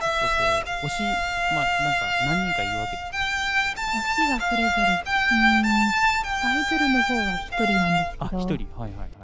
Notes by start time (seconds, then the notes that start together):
0.00 E5
0.66 F5
3.12 G5
3.76 A5
4.39 F5
5.05 G5
5.63 A5
6.23 G5
7.51 F5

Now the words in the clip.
あとこう推し、まあなんか何人かいるわけですか？推しはそれぞれうーん アイドルの方は1人なんですけあ、ど一人。はいはいはい。